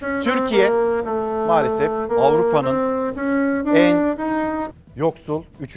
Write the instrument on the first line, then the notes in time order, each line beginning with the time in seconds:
bassoon
0.01 C#4
0.25 C4
0.51 A#3
1.04 A3
2.08 A#3
2.60 C4
3.15 C#4
3.64 D4
4.17 D#4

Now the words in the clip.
Türkiye maalesef Avrupa'nın en yoksul 3.